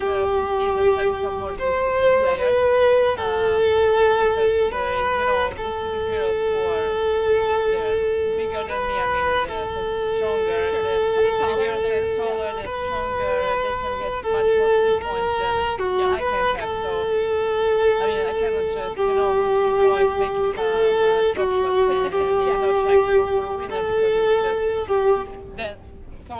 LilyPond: \new Staff \with { instrumentName = "violin" } { \time 4/4 \tempo 4 = 76 g'2 c''4 b'4 | a'2 b'4 a'4~ | a'2. b'4 | a'1 |
b'2 a'4 ais'4 | fis'8 b'8 a'2. | g'2 a'4 fis'4 | g'2 a'4. g'8 | }